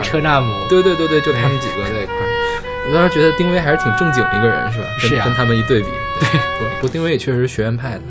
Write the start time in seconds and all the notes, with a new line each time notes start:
0.00 C#5
2.07 A#4
2.63 B4
3.66 F#4
4.71 D#5
5.78 C#5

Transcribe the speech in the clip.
车纳姆，对对对对，就他们几个在一块儿。我当时觉得丁薇还是挺正经一个人，是吧？是啊。跟他们一对比，对。不不，丁薇也确实是学院派的。